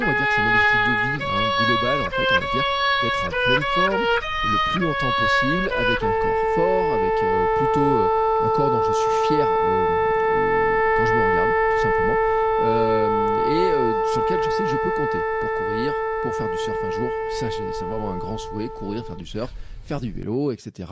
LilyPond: \new Staff \with { instrumentName = "oboe" } { \time 4/4 \tempo 4 = 100 gis'2 cis''4. c''8 | cis''4. b'8 cis''8 ais'8 dis''4 | cis''4. b'8 a'2~ | a'1~ |
a'1~ | a'1~ | a'1~ | a'1 | }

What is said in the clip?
On va dire que c'est un objectif de vie hein, global, en fait, on va dire, d'être en pleine forme le plus longtemps possible, avec un corps fort, avec euh, plutôt euh, un corps dont je suis fier euh, quand je me regarde, tout simplement, et sur lequel je sais que je peux compter pour courir, pour faire du surf un jour. Ça, c'est vraiment un grand souhait, courir, faire du surf, faire du vélo, etc.